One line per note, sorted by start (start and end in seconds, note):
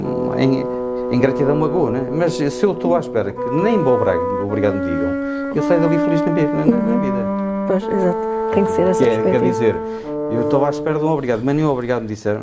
0.00 3.33 B2
3.35 4.46 B3
4.46 5.55 C#4
5.55 6.66 D4
6.69 7.79 G3
7.79 10.02 A3
10.03 11.14 D3